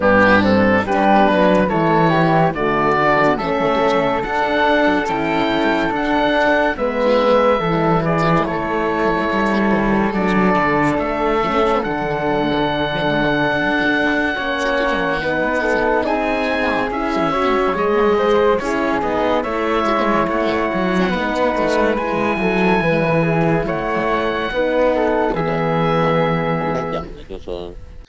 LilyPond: <<
  \new Staff \with { instrumentName = "oboe" } { \time 4/4 \tempo 4 = 71 g'8 a'8 b'4 cis''4 d''4 | e''4 fis''4 g''4 fis''4 | e''4. d''8 cis''2 | d''4 e''4 fis''2~ |
fis''2. gis''4 | e''4 dis''4 cis''8 dis''8 e''4 | fis''2 gis''2 | fis''2 e''2 | }
  \new Staff \with { instrumentName = "flute" } { \time 4/4 d'4 g'8 b'8 a'8 g'8 fis'4 | a'1 | b'4 a'8 gis'8 a'2~ | a'1~ |
a'4 cis''4 b'8 a'8 gis'4~ | gis'8 cis''4 c''8 gis'4 cis''4~ | cis''4 b'4. a'8 b'8 gis'8 | cis''4 b'8 a'8 gis'2 | }
  \new Staff \with { instrumentName = "horn" } { \time 4/4 b8 c'8 d'4 e'4 a8 d'8 | cis'4 d'4 e'4 d'4 | b4 e'2. | d'4. cis'8 d'2~ |
d'4 cis'4 dis'2 | e'8 fis'8 gis'4 e'8 dis'8 e'4~ | e'4 dis'4 e'2~ | e'4 dis'4 b2 | }
  \new Staff \with { instrumentName = "cello" } { \time 4/4 g,4 g8 fis8 e4 d4 | a4 d'4 cis'4 d'4 | gis4 e4 a4 g4 | fis8 d8 a4 d2 |
d'4 ais4 b4 c'4 | cis'4 gis4 cis'8 b8 a8 gis8 | a8 fis8 b8 a8 gis8 fis8 e4 | a4 b4 e2 | }
>>